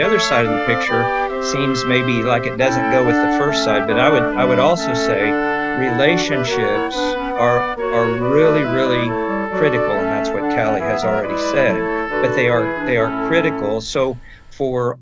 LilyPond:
<<
  \new Staff \with { instrumentName = "flute" } { \time 4/4 \tempo 4 = 139 e''4 f''4 g''4 e''4~ | e''2 g''4 fis''4 | e''4 d''4 e''2 | fis''2~ fis''8 e''8 fis''4~ |
fis''2 cis''4 d''4 | e''8 d''8 cis''4 d''4 e''4 | fis''4 e''4 d''4 cis''4 | b'2 a'2 | }
  \new Staff \with { instrumentName = "oboe" } { \time 4/4 cis''4 d''2 c''4~ | c''2 a'2~ | a'8 g'8 fis'4 b'4 a'4~ | a'2~ a'8 b'8 cis''4 |
b'4 d''4 cis''4 b'4~ | b'4 a'2.~ | a'4 gis'8 ais'8 b'4 a'4~ | a'4 gis'4 e'2 | }
  \new Staff \with { instrumentName = "clarinet" } { \time 4/4 a'2 g'2~ | g'2 e'4 d'4 | cis'4 d'2 cis'4 | d'4. e'8 fis'8 g'8 fis'8 e'8 |
d'8 cis'8 b4 fis'2 | e'2 fis'4 cis'4 | d'8 cis'8 b4 e'2 | fis'4 e'8 d'8 cis'2 | }
  \new Staff \with { instrumentName = "bassoon" } { \time 4/4 a4 d'8 c'8 b4 c'4~ | c'2 cis'4 d'4 | a4 b8 a8 g4 a4 | d2 d'4 ais4 |
b2 ais4 b8 a8 | gis4 a8 g8 fis8 d8 a4 | d4 e8 fis8 gis4 a4 | d4 e4 a,2 | }
>>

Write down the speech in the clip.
other side of the picture seems maybe like it doesn't go with the first side. But I would I would also say relationships are are really, really critical. And that's what Callie has already said but they are they are critical. So for